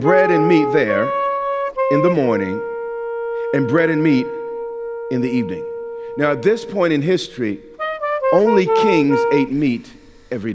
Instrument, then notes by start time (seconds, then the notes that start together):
saxophone
0.00 G#4
0.85 C#5
1.75 C5
2.16 A#4
7.78 D#5
8.00 D5
8.20 C5
8.43 A#4
8.63 A4
9.07 A#4